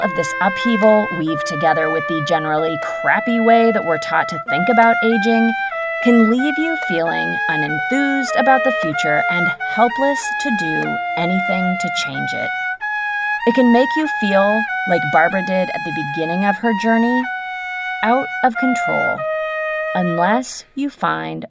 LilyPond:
\new Staff \with { instrumentName = "trumpet" } { \time 4/4 \tempo 4 = 94 c''2 d''2 | e''2. f''4 | g''4 e''4 fis''4 gis''4 | fis''4 dis''4 f''4 fis''8 ais''8 |
gis''4 f''2 fis''4 | gis''4 ais''4 gis''4 fis''4 | gis''2 ais''4 fis''4~ | fis''4 f''4 dis''2 | }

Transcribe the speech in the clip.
of this upheaval, weaved together with the generally crappy way that we're taught to think about aging, can leave you feeling unenthused about the future and helpless to do anything to change it. It can make you feel, like Barbara did at the beginning of her journey, out of control, unless you find